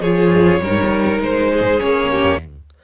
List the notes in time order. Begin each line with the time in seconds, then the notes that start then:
0.00 F3 F4 G#4 C#5
0.59 G3 D#4 A#4
1.20 G#3 C5
1.52 G#4
1.79 A#3 C#4 C#5
2.12 G4